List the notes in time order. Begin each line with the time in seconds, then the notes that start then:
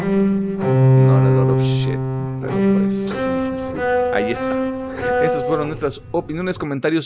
0.00 G3
0.62 C3
2.50 G3
3.13 C4
3.76 B3
4.34 C4
5.00 B3